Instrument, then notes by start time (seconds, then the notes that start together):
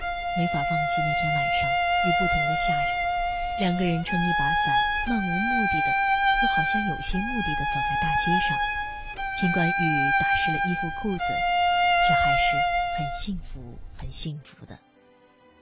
violin
0.00 F5
4.06 G#5
5.06 G5
7.12 G#5
9.16 G5
11.18 F5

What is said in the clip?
没法忘记那天晚上雨不停的下着。两个人撑一把伞，漫无目的的，又好像有些目的的走在大街上。尽管雨打湿了衣服裤子，却还是很幸福，很幸福的。